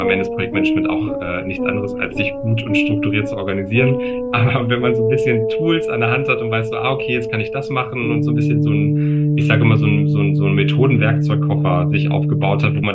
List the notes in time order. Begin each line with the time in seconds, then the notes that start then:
0.00 A#3
0.51 D#4
1.07 C#4
1.57 B3
2.15 C#4
2.67 D4
3.20 C#4
3.75 B3
4.79 A3
8.02 D3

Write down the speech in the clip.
Am Ende ist Projektmanagement auch äh, nichts anderes, als sich gut und strukturiert zu organisieren. Aber wenn man so ein bisschen Tools an der Hand hat und weiß so, ah, okay, jetzt kann ich das machen und so ein bisschen so ein ich sage immer, so ein, so ein, so ein Methodenwerkzeugkoffer sich aufgebaut hat, wo man